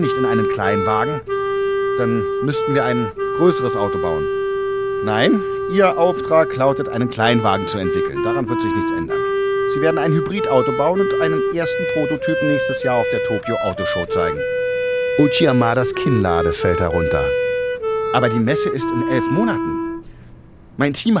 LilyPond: \new Staff \with { instrumentName = "clarinet" } { \time 4/4 \tempo 4 = 96 g'4 a'4 g'2 | a'4 g'2.~ | g'2.~ g'8 a'8~ | a'8 g'8 f'8 e'4 g'4.~ |
g'8 a'4 g'4 b'4 c''8~ | c''8 b'4 e''8 d''8 a'8 b'4~ | b'4~ b'16 g'16 fis'8 gis'8 a'8 b'4~ | b'8 a'4 gis'8 e'2 | }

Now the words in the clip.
nicht in einen kleinen Wagen. Dann müssten wir ein größeres Auto bauen. Nein, Ihr Auftrag lautet, einen Kleinwagen zu entwickeln. Daran wird sich nichts ändern. Sie werden ein Hybridauto bauen und einen ersten Prototypen nächstes Jahr auf der Tokyo Autoshow zeigen. Uchi Amadas Kinnlade fällt herunter. Aber die Messe ist in elf Monaten. Mein Team